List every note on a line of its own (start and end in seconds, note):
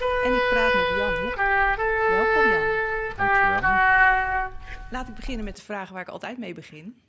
0.00 1.36 B4
1.37 1.77 G4
1.77 3.13 A4
3.18 3.62 G4
3.62 4.52 F#4